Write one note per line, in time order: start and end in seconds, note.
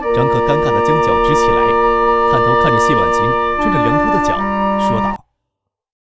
0.00 3.56 A#3
0.00 5.14 F4
0.00 5.13 D5
0.00 3.57 A#5
3.56 4.35 D4
3.56 4.36 A5
4.35 5.14 G3
4.35 5.16 A#5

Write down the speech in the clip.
张可尴尬的将脚支起来。探头看着谢婉晴穿着凉拖的脚，说道